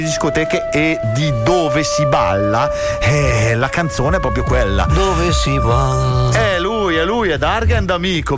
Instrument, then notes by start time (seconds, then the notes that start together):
flute
0.00 E5
1.19 D5
3.58 C#5
4.78 D5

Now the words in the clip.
discoteche e di dove si balla, eh, la canzone è proprio quella. Dove si va? È lui, è lui, è Dargen D'Amico.